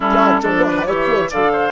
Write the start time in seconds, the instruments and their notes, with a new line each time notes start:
0.00 bassoon G3, clarinet C#4, oboe E4, flute A4
0.41 bassoon F3, clarinet D4, oboe A4, flute D5
0.68 oboe B4
0.86 bassoon E3, clarinet G4, oboe C#5, flute E5
1.30 bassoon D3, clarinet A4, oboe D5, flute F5
1.52 oboe C5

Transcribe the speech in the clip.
第二，中共还要做出